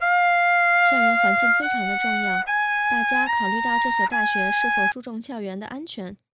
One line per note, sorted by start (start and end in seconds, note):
0.00 1.61 F5
1.61 2.44 F#5
2.46 3.26 G#5
3.26 4.08 A#5
4.11 4.92 G#5